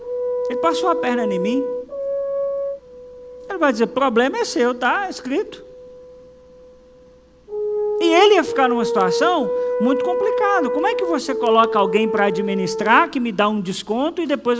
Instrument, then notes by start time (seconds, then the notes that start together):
horn
0.00 B4
1.89 C#5
2.79 B4
7.47 G#4
8.44 A#4
9.36 B4
11.25 A4